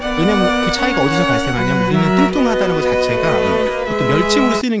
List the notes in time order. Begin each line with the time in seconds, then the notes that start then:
0.00 A#3 B3 D5 F#5
0.77 C#4 C#5
1.55 F#3 F#4 B4
1.93 A#4 E5
2.31 B3 B4 D#5
3.09 A3
3.68 A#3
3.84 G#3 G#4 E5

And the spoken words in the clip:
왜냐하면 그 차이가 어디서 발생하냐면 우리는 뚱뚱하다는 것 자체가 음. 어떤 멸칭으로 쓰이는